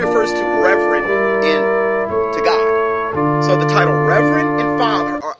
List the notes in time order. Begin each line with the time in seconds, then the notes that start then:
0.00 A#3 D4 F4 D5
0.53 A3
1.05 G3 E4 A#4
2.09 A3 A4 C#5
3.13 D3 F4 D5
4.15 D4